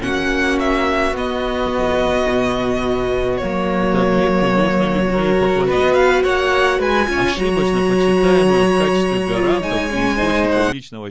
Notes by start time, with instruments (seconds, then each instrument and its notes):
0.00 cello A#3, viola C#4, violin F#4 F#5
0.59 violin E5
1.11 cello B3, viola B3, violin D#5
2.28 cello B2
3.37 cello F#3, viola A#3, violin C#5
5.08 viola F#4, violin A#4
5.67 cello B3, violin B4 D#5
5.93 violin F5
6.23 cello A#3, violin C#5 F#5
6.79 cello G#3, violin B4 G#5
7.06 cello C#4, viola F4, violin C#5
7.36 cello F#3, viola F#4, violin A#5
9.33 viola F4
9.60 cello G#3, viola D#4, violin G#5
9.90 viola C#4
10.16 viola D#4, violin C5
10.51 violin F#5